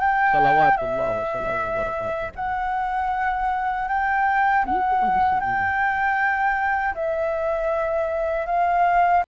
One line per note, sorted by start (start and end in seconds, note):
0.00 0.77 G5
0.77 2.30 E5
2.35 3.88 F#5
3.88 4.65 G5
4.65 5.40 F#5
5.40 6.94 G5
6.94 8.46 E5
8.46 9.23 F5